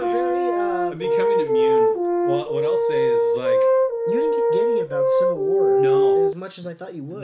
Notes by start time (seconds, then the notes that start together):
0.00 F4
1.00 A#4
1.46 A4
1.94 F4
2.46 A#4
3.41 C5
3.89 A#4
4.89 C5
5.36 G4